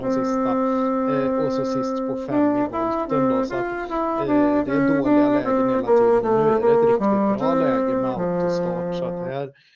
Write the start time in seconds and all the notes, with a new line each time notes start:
0.00 C4
2.29 D4
2.72 E4
3.08 C4
3.49 F4
3.89 E4
4.26 D4
4.66 C#4
5.03 D4
5.44 C4
5.85 A#3
6.22 A3
6.60 A#3
6.98 G3
7.38 C4
8.16 F3